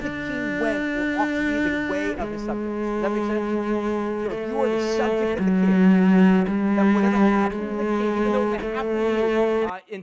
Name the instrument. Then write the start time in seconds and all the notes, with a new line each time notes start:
cello
0.00 D4
2.19 G#3
4.30 A3
5.39 F#3
6.47 G3
7.51 G#3
8.61 A3